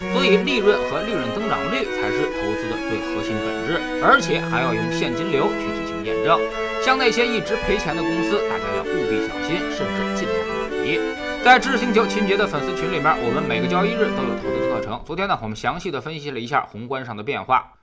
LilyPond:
<<
  \new Staff \with { instrumentName = "violin" } { \time 4/4 \tempo 4 = 129 cis''4 dis''2 e''4 | fis''4 gis''2 fis''4~ | fis''4 gis''2 e''4~ | e''4 cis''4 e''4 fis''4 |
gis''4 a''4 e''4 fis''4~ | fis''4 e''2 fis''4~ | fis''4 g''2 e''4~ | e''4 d''2 c''4 | }
  \new Staff \with { instrumentName = "violin" } { \time 4/4 ais'4 b'4 dis''4 cis''4 | b'2 cis''2 | b'1~ | b'4 a'4 cis''4 d''4~ |
d''4 cis''4. b'8 a'4 | d''2 c''8 b'8 a'4 | d''8 c''8 b'2 g'4 | a'2 g'8 f'8 e'4 | }
  \new Staff \with { instrumentName = "viola" } { \time 4/4 fis'2 gis'2 | fis'4 e'2. | dis'4 e'2.~ | e'2 a'2 |
b'4 e'4 a'8 g'8 fis'8 e'8 | d'4 b'4 a'8 g'8 fis'8 e'8 | d'2. c'4~ | c'2 b4 g4 | }
  \new Staff \with { instrumentName = "cello" } { \time 4/4 fis4 b4 c'4 cis'4 | dis'4 e'8 dis'8 cis'8 b8 a4 | b4 e2 gis4~ | gis4 a2 d'8 cis'8 |
b4 a2 d'8 cis'8 | b8 a8 g4 a4 d'8 c'8 | b8 a8 g2 c'8 b8 | a8 g8 f4 g4 c4 | }
>>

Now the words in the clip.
所以，利润和利润增长率才是投资的最核心本质，而且还要用现金流去进行验证。像那些一直赔钱的公司，大家要务必小心，甚至尽量远离。在知识星球秦杰的粉丝群里面，我们每个交易日都有投资的课程。昨天呢，我们详细的分析了一下宏观上的变化。